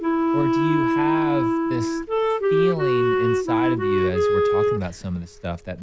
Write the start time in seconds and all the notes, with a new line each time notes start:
0.00 E4
2.07 A4
2.40 G4
2.76 F#4
3.43 E4
3.77 F#4
4.11 G#4